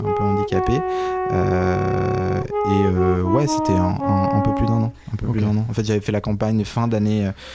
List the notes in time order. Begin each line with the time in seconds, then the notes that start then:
0.00 G#4
0.48 F#4
2.48 G#4
2.92 F#4
3.21 E4
3.43 D#4
3.94 C#4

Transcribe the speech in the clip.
un peu handicapé. Et ouais, c'était un, un- un peu plus d'un an, un peu plus d'un an. En fait, j'avais fait la campagne fin d'année euh,